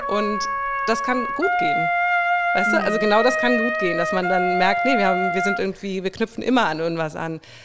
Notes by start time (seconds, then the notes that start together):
0.00 C#5
1.41 F5
2.80 D#5
4.22 F5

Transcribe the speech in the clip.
Und das kann gut gehen. Weißt mhm. du? Also genau das kann gut gehen, dass man dann merkt, nee, wir haben, wir sind irgendwie, wir knüpfen immer an irgendwas an.